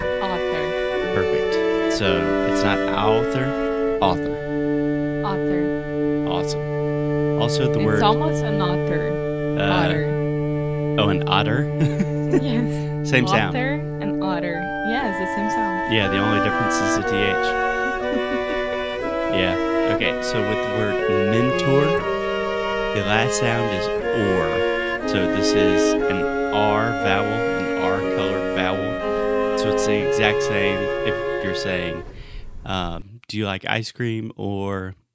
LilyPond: <<
  \new Staff \with { instrumentName = "clarinet" } { \time 4/4 \tempo 4 = 60 d''2 e''2 | fis''1~ | fis''1~ | fis''2~ fis''8 g''8 a''4 |
g''4 fis''4 d''4 e''4 | dis''4 cis''4 dis''2 | cis''4 dis''4 f''2 | dis''2 cis''2 | }
  \new Staff \with { instrumentName = "viola" } { \time 4/4 b'4 a'4 b'4 a'4~ | a'1~ | a'1~ | a'1 |
d''4 cis''4 b'4. ais'8 | b'4 cis''2 c''4 | ais'4 gis'2 ais'4~ | ais'4 gis'2. | }
  \new Staff \with { instrumentName = "cello" } { \time 4/4 fis'4. e'8 d'4 cis'4 | d'1~ | d'1~ | d'2. e'4 |
d'8 e'8 fis'2 e'4 | fis'4. gis'8 ais'4 gis'4 | f'4 dis'4 cis'2~ | cis'4 c'4 f'2 | }
  \new Staff \with { instrumentName = "tuba" } { \time 4/4 b4 fis4 g4 a4 | d1~ | d1~ | d2 d'4 cis'4 |
b4 ais4 b4 cis'4 | b4 a8 f8 g4 gis4 | ais4 c'4 cis'4 ais4 | fis4 gis4 cis2 | }
>>